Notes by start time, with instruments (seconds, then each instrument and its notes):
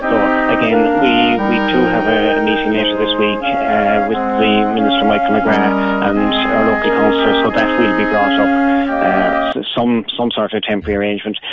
0.00 bassoon C4, clarinet D#4, oboe G4, flute D#5
0.68 bassoon A#3, clarinet D4, oboe A#4, flute F5
1.01 bassoon G#3
1.36 bassoon G3, clarinet D#4, flute G5
1.70 bassoon F3
2.05 bassoon D#3
2.72 bassoon G#3, oboe G#4, flute C5
3.40 clarinet C#4, bassoon C#4, flute F5
4.10 clarinet G#3, bassoon C4, flute F#5
4.75 bassoon C#4, clarinet C#4, flute F5
5.44 bassoon G3, oboe A#4, flute D#5
6.13 bassoon G#3, clarinet C4, oboe G#4
6.82 bassoon A#3, clarinet C#4
7.17 oboe G4
7.48 bassoon C4, clarinet D#4, oboe G#4
8.17 clarinet C#4, bassoon C#4, flute F5
8.86 clarinet A#3, oboe G4, flute D#5